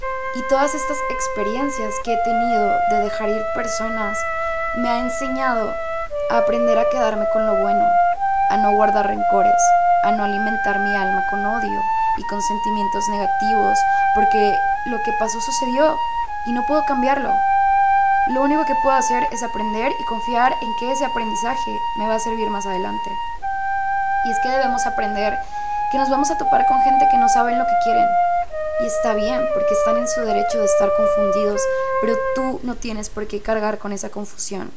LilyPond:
\new Staff \with { instrumentName = "flute" } { \time 4/4 \tempo 4 = 59 c''2 f''4 e''4~ | e''2 d''4 e''8 f''8 | g''4 f''4 g''4. a''8 | ais''4 g''4. gis''8 ais''4 |
gis''4 g''4 a''4 ais''4~ | ais''2. g''4~ | g''4 gis''4 g''4 f''4 | dis''4 d''8 dis''16 f''16 d''4 c''4 | }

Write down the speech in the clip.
Y todas estas experiencias que he tenido de dejar ir personas me ha enseñado a aprender a quedarme con lo bueno, a no guardar rencores, a no alimentar mi alma con odio y con sentimientos negativos, porque lo que pasó sucedió y no puedo cambiarlo. Lo único que puedo hacer es aprender y confiar en que ese aprendizaje me va a servir más adelante. Y es que debemos aprender que nos vamos a topar con gente que no saben lo que quieren. Y está bien, porque están en su derecho de estar confundidos, pero tú no tienes por qué cargar con esa confusión